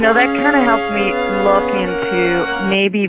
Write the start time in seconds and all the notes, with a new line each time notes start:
0.00 C#4 G#4 F5
0.96 B3
1.83 A#3 A#4 F#5